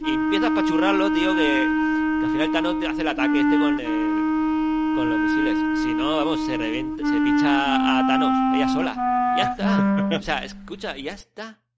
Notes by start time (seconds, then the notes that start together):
0.00 D#4
3.15 D4
3.82 D#4
6.99 D4
7.63 C4
8.92 B3
9.57 G3